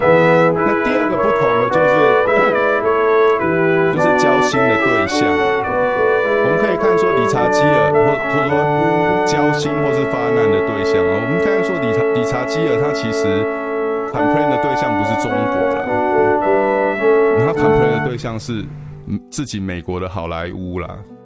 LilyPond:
<<
  \new Staff \with { instrumentName = "trumpet" } { \time 4/4 \tempo 4 = 106 e''4 b'4 cis''4 d''4 | e''8 d''8 cis''4 b'4 d''4 | e''4 fis''4 d''2 | cis''4 d''4 e''4 fis''4~ |
fis''4 e''2.~ | e''1~ | e''4 fis''2.~ | fis''4 e''2 fis''4 | }
  \new Staff \with { instrumentName = "horn" } { \time 4/4 gis'2 ais'4 b'4~ | b'4 a'4 g'4 fis'4 | e'4 a'4 b'2 | a'1~ |
a'1~ | a'1~ | a'2. cis''4 | fis'4 b'4 a'2 | }
  \new Staff \with { instrumentName = "trombone" } { \time 4/4 b4 e'2 fis'4 | e'2. d'4 | a'8 g'8 fis'2 e'4~ | e'4 d'4. cis'8 d'4~ |
d'4 cis'2.~ | cis'1~ | cis'4 d'2 cis'4 | d'2 cis'4 a4 | }
  \new Staff \with { instrumentName = "tuba" } { \time 4/4 e4 e'8 dis'8 cis'4 b8 a8 | gis4 a4 e4 b4 | cis'4 d'8 cis'8 b8 a8 gis4 | a8 g8 fis8 d8 a4 d8 e8 |
fis8 d8 a2.~ | a1~ | a4 d'4. cis'8 b8 ais8 | b8 a8 g4 a4 d4 | }
>>